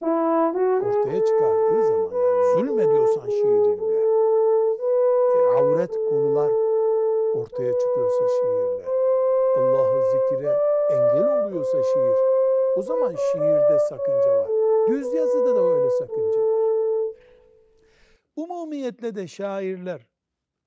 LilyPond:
\new Staff \with { instrumentName = "horn" } { \time 4/4 \tempo 4 = 112 e'4 fis'8 gis'8 a'2 | b'4 a'4 gis'4 a'4~ | a'4 b'2 a'4~ | a'2 b'2~ |
b'8 c''2. d''8~ | d''4. c''2~ c''8 | b'8 cis''8 d''4 cis''4 a'4 | b'2 a'2 | }